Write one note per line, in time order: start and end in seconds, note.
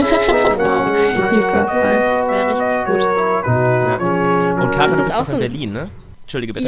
0.00 0.29 C#4
0.00 0.29 E4
0.00 0.57 G#4
0.00 0.57 E5
0.30 0.55 B3
0.30 0.58 D#4
0.55 0.84 A#3
0.55 1.15 C#4
0.55 0.84 F#4
0.55 1.67 F#5
0.84 1.12 G#3
0.84 1.12 G#4
1.14 1.70 F#3
1.14 3.15 F#4
1.14 1.71 A#4
1.67 2.85 B3
1.67 2.86 B4
1.67 2.24 D#5
2.27 2.56 E5
2.58 2.85 D#5
2.85 3.44 F#3
2.85 3.43 A#4
2.85 3.42 C#5
3.15 3.44 E4
3.42 3.99 B2
3.42 4.00 D#4
3.42 4.00 F#4
3.42 3.98 B4
3.98 4.56 F3
3.98 5.14 C#4
3.98 4.57 G#4
3.98 4.55 C#5
4.56 5.13 F#3
4.56 5.14 F#4
4.56 5.14 A#4